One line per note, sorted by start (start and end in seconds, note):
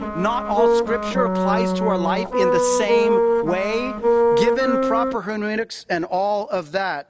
0.00 0.55 G#3
0.55 0.84 A#3
0.85 1.13 G#3
1.13 2.28 F#3
2.30 2.86 B3
2.86 3.44 A#3
3.45 4.01 G#3
4.01 4.57 A#3
4.57 5.15 C4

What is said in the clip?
Not all Scripture applies to our life in the same way, given proper hermeneutics and all of that.